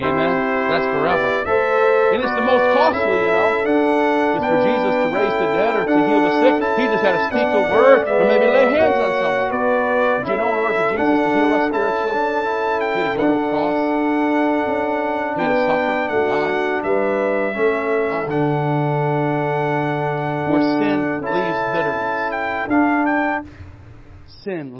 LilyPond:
<<
  \new Staff \with { instrumentName = "trumpet" } { \time 4/4 \tempo 4 = 82 c''4. d''8 e''4 d''4 | e''4 fis''4 g''2 | fis''4 a''4 fis''4 e''4 | fis''4 d''4 e''4 fis''4 |
a''4. g''8 fis''2~ | fis''4 g''4 fis''4 e''4~ | e''4 fis''2.~ | fis''4 a''4. g''8 f''8 g''8 | }
  \new Staff \with { instrumentName = "horn" } { \time 4/4 g'2 c''4 b'4 | a'2 b'4 a'4~ | a'2 d''2 | cis''4 b'4 a'2~ |
a'1~ | a'4 b'4 fis'4 b'4 | a'1~ | a'1 | }
  \new Staff \with { instrumentName = "trombone" } { \time 4/4 e'2 a'4 fis'4 | e'4 d'2 e'4 | d'4 e'4 d'8 cis'8 b4 | fis'2 e'4 d'4 |
e'8 d'8 e'4 d'2~ | d'1 | cis'4 d'2.~ | d'4 e'2 d'4 | }
  \new Staff \with { instrumentName = "tuba" } { \time 4/4 c'4. b8 a4 b4 | cis'4 d'4 b4 cis'4 | d'4 cis'4 b8 a8 gis4 | ais4 b4 cis'4 d'4 |
cis'2 d'2 | cis'4 b4 a4 g4 | a4 d2. | d'4 cis'2 d'4 | }
>>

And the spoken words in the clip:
Amen? That's forever. And it's the most costly, you know. Because for Jesus to raise the dead or to heal the sick, He just had to speak a word or maybe lay hands on someone. But you know, in order for Jesus to heal us spiritually, He had to go to a cross. He had to suffer and die? Oh, yeah. Where sin leaves bitterness. Sin